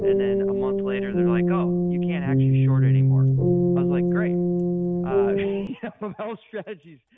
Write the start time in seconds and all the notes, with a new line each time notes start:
0.00 G3
1.12 F3
2.25 C3
3.40 F3
5.09 G3